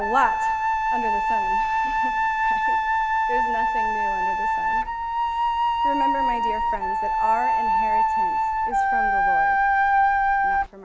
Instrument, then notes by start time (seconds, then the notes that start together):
flute
0.00 A5
4.85 A#5
6.79 A5
8.71 G5